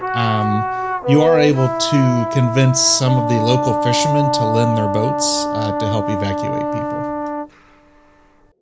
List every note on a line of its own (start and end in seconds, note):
0.00 1.02 F#4
1.02 1.52 B3
1.52 3.04 E4
3.04 7.49 D4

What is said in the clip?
Um you are able to convince some of the local fishermen to lend their boats uh, to help evacuate people.